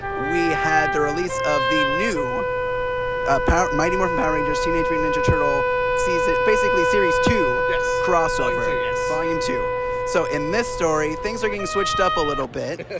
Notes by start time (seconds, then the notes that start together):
0.00 G4
1.28 C5
2.14 B4
11.57 D#5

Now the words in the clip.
we had the release of the new uh, Power, Mighty Morphin Power Rangers Teenage Mutant Ninja Turtle season, basically series two Yes. crossover, Volume two, yes. volume two. So in this story, things are getting switched up a little bit.